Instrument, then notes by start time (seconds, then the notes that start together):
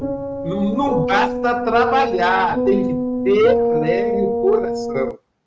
tuba
0.00 C#4
0.87 B3
1.71 A#3
2.54 B3
3.43 A#3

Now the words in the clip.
Não, não basta trabalhar, tem que ter alegre o coração.